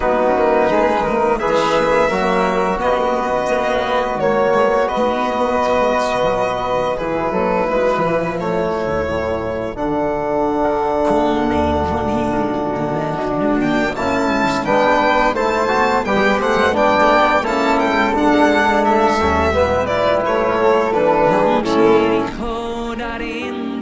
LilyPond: <<
  \new Staff \with { instrumentName = "violin" } { \time 4/4 \tempo 4 = 86 b'2 e''2 | dis''2 cis''4 dis''4~ | dis''2 b'2 | cis''2 fis''2~ |
fis''2.~ fis''8 g''8 | a''4 g''4 a''4 g''8 fis''8 | g''4 a''8 g''8 fis''4 e''4~ | e''8 d''8 cis''4 b'4 a'4 | }
  \new Staff \with { instrumentName = "flute" } { \time 4/4 fis'4 gis'8 ais'8 b'4 ais'4 | b'2 cis''4 b'4~ | b'2 gis'8 a'8 b'4 | a'1~ |
a'1~ | a'4 b'4 c''4 b'8 c''8 | d''4 a'2. | b'4. a'4 gis'8 e'4 | }
  \new Staff \with { instrumentName = "trombone" } { \time 4/4 dis'2 gis'4 fis'4~ | fis'1~ | fis'2 e'2~ | e'2 d'2~ |
d'1 | e'4 d'4 e'8 fis'8 g'4 | d'4 e'4 d'4. cis'8 | b8 e'4. d'4 cis'4 | }
  \new Staff \with { instrumentName = "bassoon" } { \time 4/4 b8 ais8 gis4 e4 fis4 | b2 ais4 b4~ | b2 e8 fis8 gis8 e8 | a4 a,4 d2~ |
d2. d'4 | cis'4 b4 a4 g8 a8 | b4 cis'4 d'4 a4 | gis4 a4 e4 a,4 | }
>>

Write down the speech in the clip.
Je hoort de shofar bij de tempel. Hier wordt Gods woord vervuld. Kom, neem van hier de weg nu oostwaarts. Richting de dode zee. Langs Jericho, daar in